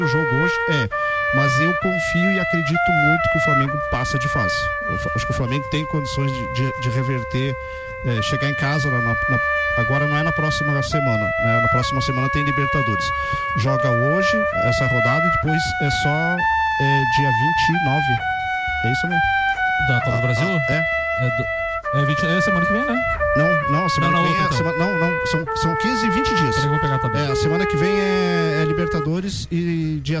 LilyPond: \new Staff \with { instrumentName = "trumpet" } { \time 4/4 \tempo 4 = 66 ais'4 d''4 e''4 f''8 e''8 | d''2 c''2~ | c''4 d''2. | e''4 cis''2 d''4 |
e''4 fis''4 a''4. g''8 | fis''4 g''8 fis''8 e''2 | d''4~ d''16 e''16 d''8 cis''4 b'4 | a'2 gis'2 | }